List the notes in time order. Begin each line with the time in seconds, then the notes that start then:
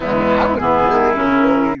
0.00 E2 G#3 B3 E4
0.56 E3 B3 E4 G#4
0.90 D#3
1.14 C#3 C#4 A#4